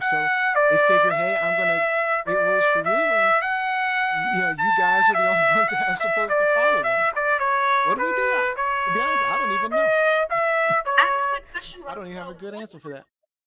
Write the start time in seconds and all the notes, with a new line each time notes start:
0.00 F#5
0.55 D5
1.10 E5
2.26 D5
2.84 E5
3.41 F#5
4.57 A5
5.14 E5
5.68 F#5
5.99 E5
6.28 D5
6.83 E5
7.15 D5
7.38 C#5
7.98 B4
8.56 C#5
9.71 D#5
10.30 E5
10.85 C#5